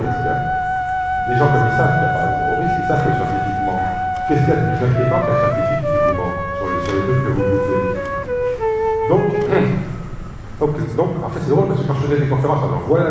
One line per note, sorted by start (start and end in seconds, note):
0.00 4.90 F#5
4.93 5.21 E5
5.21 5.50 D5
5.50 5.81 E5
5.82 6.13 D5
6.13 7.35 C#5
7.37 7.94 B4
7.94 8.25 C#5
8.26 8.57 B4
8.59 9.14 A4
9.14 9.75 G#4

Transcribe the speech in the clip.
risque, les gens comme ils savent qu'il n'y a pas zéro risque, ils savent que scientifiquement, qu'est-ce qu'il y a de plus inquiétant qu'un scientifique qui vous ment sur les, sur trucs que vous bouffez donc, donc, donc, en fait, c'est drôle parce que quand je faisais des conférences, alors voilà